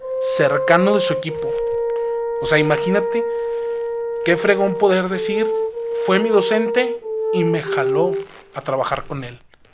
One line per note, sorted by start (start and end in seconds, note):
0.00 1.26 C5
1.26 5.09 A#4
5.09 5.73 A4
5.73 7.00 A#4
7.02 7.63 A4
7.63 8.27 G4